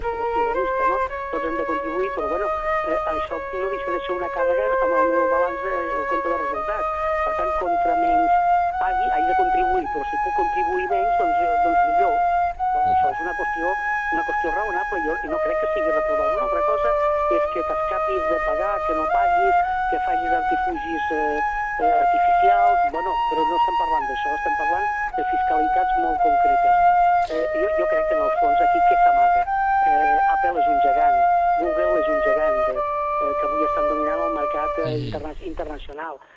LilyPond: \new Staff \with { instrumentName = "flute" } { \time 4/4 \tempo 4 = 55 ais'8 c''8 cis''4 dis''4 cis''4 | c''4 cis''4 dis''4 f''4 | fis''4 gis''4 f''4. fis''8 | gis''2 dis''4 d''4 |
dis''4. f''8 fis''4 gis''4 | f''4 ais''4 gis''4 fis''4 | f''4 dis''4 f''4 g''4 | f''4 dis''4 d''2 | }